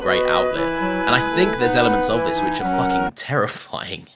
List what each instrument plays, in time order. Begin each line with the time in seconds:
0.00 bassoon B3, clarinet F#4, oboe B4, flute D#5
0.53 bassoon E3, clarinet E4, flute G#5
0.79 bassoon F#3
1.05 bassoon G#3
1.30 bassoon A3
1.56 bassoon B3, clarinet D#4, flute F#5
2.08 bassoon E3, clarinet E4, flute G#5
2.32 clarinet D#4
2.58 bassoon F#3, clarinet C#4, flute F#5
2.71 oboe A#4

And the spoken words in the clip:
great outlet. And I think there's elements of this which are fucking terrifying.